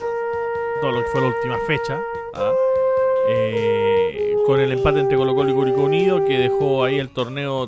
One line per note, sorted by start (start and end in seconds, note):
0.00 2.35 A#4
2.36 3.52 C5
3.52 4.11 A#4
4.14 4.70 G#4
4.70 7.05 G4